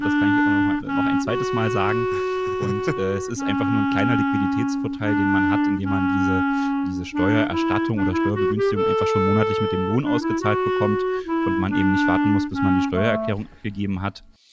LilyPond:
\new Staff \with { instrumentName = "clarinet" } { \time 4/4 \tempo 4 = 144 d'2 cis'4 fis'4~ | fis'1 | cis'1 | d'2 cis'2~ |
cis'4 d'4 e'4 d'8 e'8 | fis'8 g'8 a'2. | d'8 e'8 fis'2 e'4 | d'2 cis'4 a4 | }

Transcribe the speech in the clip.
Das kann ich auch noch, mal, noch ein zweites Mal sagen. Und äh, es ist einfach nur ein kleiner Liquiditätsvorteil, den man hat, indem man diese, diese Steuererstattung oder Steuerbegünstigung einfach schon monatlich mit dem Lohn ausgezahlt bekommt und man eben nicht warten muss, bis man die Steuererklärung abgegeben hat.